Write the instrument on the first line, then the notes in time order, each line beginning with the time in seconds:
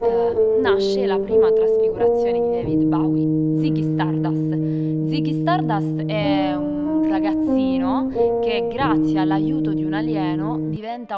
tuba
0.01 A#3
0.33 A3
0.63 G3
1.29 A3
1.97 A#3
2.63 D#3
6.20 D4
6.85 D#4
7.46 C4
8.14 A#3
8.80 D#3